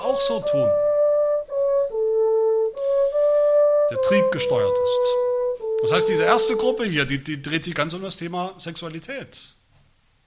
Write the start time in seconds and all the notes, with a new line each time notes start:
0.00 C#5
0.42 D5
1.48 C#5
1.90 A4
2.73 C#5
3.11 D5
3.94 C5
4.35 B4
5.60 A4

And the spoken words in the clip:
auch so tun. Der Trieb gesteuert ist. Das heißt, diese erste Gruppe hier, die, die dreht sich ganz um das Thema Sexualität.